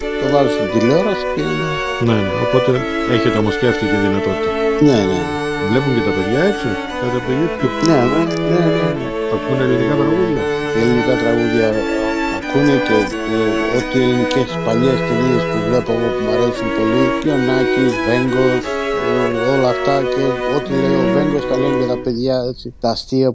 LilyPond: <<
  \new Staff \with { instrumentName = "violin" } { \time 4/4 \tempo 4 = 87 d''2 fis''4 d''4 | e''4 fis''4 e''4 fis''4~ | fis''2. e''4 | d''4 cis''2 fis''4~ |
fis''8 g''8 a''4 g''4 fis''4~ | fis''4 e''2 dis''4 | cis''4 fis''4 gis''8 fis''8 e''4 | fis''8 e''8 dis''4 cis''4 b'4 | }
  \new Staff \with { instrumentName = "violin" } { \time 4/4 a'4 b'4 cis''4 b'4 | a'1~ | a'2 b'2 | gis'4 a'2.~ |
a'2 b'4 cis''4 | b'1 | ais'4 b'2 cis''4~ | cis''4 b'4 ais'4 fis'4 | }
  \new Staff \with { instrumentName = "viola" } { \time 4/4 fis'1 | e'4 d'4. cis'8 d'4~ | d'2. e'4~ | e'4. d'8 e'4 d'4~ |
d'4 e'4 d'4 e'4 | dis'4 gis'2 fis'4 | e'4 fis'4 e'8 fis'8 gis'4 | fis'2 e'4 dis'4 | }
  \new Staff \with { instrumentName = "cello" } { \time 4/4 d'4 b4 ais4 b4 | cis'4 d'4 a4 d4~ | d4 d'8 cis'8 b8 a8 gis4 | e4 a4 a,4 d4 |
d'4 cis'4 b4 a4 | b4 e2 b4 | cis'4 dis'4 e'8 dis'8 cis'8 b8 | ais4 b4 fis4 b,4 | }
>>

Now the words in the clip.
το βάζω στην τηλεόραση και είναι... Ναι, ναι. Οπότε έχετε όμως και αυτή τη δυνατότητα. Ναι, ναι, ναι. Βλέπουν και τα παιδιά έτσι, κάτι από το YouTube. Ναι, ναι, ναι, ναι. Ακούνε ελληνικά τραγούδια; Και ελληνικά τραγούδια ακούνε και ε, ό,τι ελληνικές παλιές ταινίες που βλέπω εγώ που μου αρέσουν πολύ και ο Νάκης, Βέγκος, ε, όλα αυτά και ό,τι λέει ο Βέγκος τα λένε για τα παιδιά, έτσι, τα αστεία